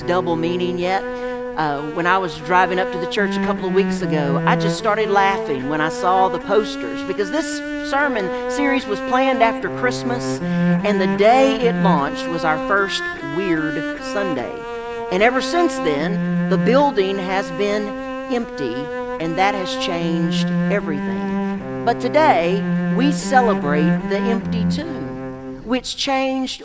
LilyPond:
\new Staff \with { instrumentName = "cello" } { \time 4/4 \tempo 4 = 75 b,4 b4 ais4 b4 | g8 fis8 e4 a4 b4 | cis'4 d'4 b4 c'4 | c4 f8 g8 a8 f8 c'4 |
f'8 e'8 d'8 c'8 ais4 c'4 | f4 c'2 b4 | c'4 f4 g4 c4 | f4 g8 f8 g8 f,8 c4 | }